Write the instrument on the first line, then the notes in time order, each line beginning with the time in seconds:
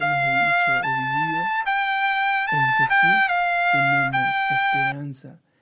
trumpet
0.00 F5
0.82 A5
1.65 G5
2.47 A5
2.89 G5
3.28 F5
4.12 G5